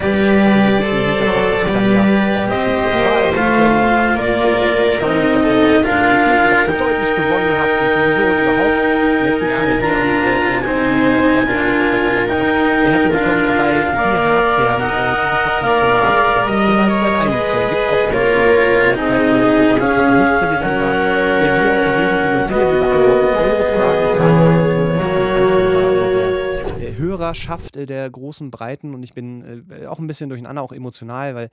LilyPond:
<<
  \new Staff \with { instrumentName = "clarinet" } { \time 4/4 \tempo 4 = 72 d''2. dis''4 | f''4 d''4 dis''4 f''4 | g''2.~ g''16 gis''8 ais''16~ | ais''8. gis''2 g''4 f''16~ |
f''4.~ f''16 fis''4 f''4 dis''16~ | dis''4.~ dis''16 cis''4 dis''4 f''16~ | f''8. fis''2~ fis''16 dis''4~ | dis''4 cis''2. | }
  \new Staff \with { instrumentName = "viola" } { \time 4/4 b'4 c''4 b'4 c''4~ | c''4 ais'4. a'8 ais'4~ | ais'1~ | ais'8. c''4 ais'2~ ais'16~ |
ais'8. d''4 dis''4 d''4 dis''16~ | dis''16 cis''8 b'4 ais'4 gis'4~ gis'16~ | gis'8. ais'2~ ais'16 fis'4 | gis'2 fis'2 | }
  \new Staff \with { instrumentName = "cello" } { \time 4/4 g'4 a'4 g'2 | f'2 dis'4 f'4 | dis'2.~ dis'8. f'16~ | f'8. dis'4 f'4 dis'4 f'16~ |
f'8. ais'2.~ ais'16~ | ais'8. gis'4 f'4 dis'4 cis'16~ | cis'2. b4~ | b2 ais2 | }
  \new Staff \with { instrumentName = "double bass" } { \time 4/4 g4. fis8 g4 c'8 ais8 | a4 ais4 c'4 d'4 | dis'2.~ dis'8. d'16~ | d'8. c'4 d'4 dis'4 d'16~ |
d'8. ais4 dis'4 ais8 gis8 g16~ | g8. gis4 ais4 c'4 cis'16~ | cis'8. fis2~ fis16 b8 ais8 | gis8 fis8 e4 fis2 | }
>>